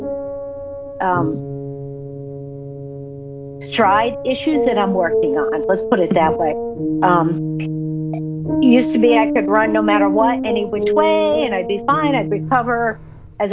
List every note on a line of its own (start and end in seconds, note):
0.00 1.13 C#4
1.15 3.84 C#3
3.84 4.53 C#4
4.53 5.07 A#3
5.07 6.20 A3
6.25 6.75 A#3
6.75 8.45 D#3
8.48 9.04 D#4
9.04 9.61 D4
9.63 9.91 D#4
9.91 10.18 D4
10.18 10.46 C4
10.46 10.74 A#3
10.76 11.32 G#3
11.32 11.88 A#3
11.88 12.45 D#3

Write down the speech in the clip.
um, stride issues that I'm working on. Let's put it that way. Um, used to be I could run no matter what, any which way, and I'd be fine. I'd recover. As